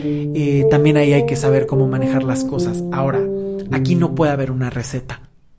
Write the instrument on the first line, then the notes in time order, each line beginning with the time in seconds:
tuba
0.00 D3
0.58 A3
1.14 A#3
1.40 A3
1.72 G3
1.95 C4
2.55 F3
3.10 G3
3.69 C3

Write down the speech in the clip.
eh, también ahí hay que saber cómo manejar las cosas. Ahora, aquí no puede haber una receta.